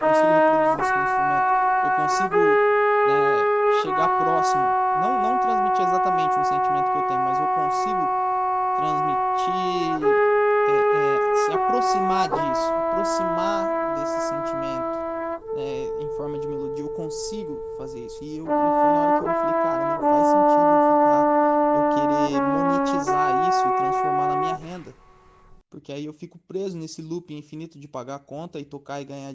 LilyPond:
\new Staff \with { instrumentName = "trombone" } { \time 4/4 \tempo 4 = 78 dis'4 fis'2 gis'4~ | gis'4 fis'2.~ | fis'1~ | fis'4 gis'2 fis'4 |
e'1 | a'1 | d'4 e'4 d'2~ | d'4 cis'4 fis'2 | }